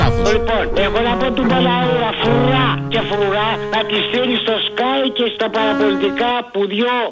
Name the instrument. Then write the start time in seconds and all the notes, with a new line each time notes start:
double bass
0.00 A#3
0.76 G#3
1.07 F#3
1.47 F3
1.84 D#3
2.24 C#3
2.96 G#3
5.54 C#4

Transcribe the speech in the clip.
λάθος. Λοιπόν, έχω να πω του Μπαλαούρα φρουρά και φρουρά να τη στείλει στο Sky και στα παραπολιτικά που δυο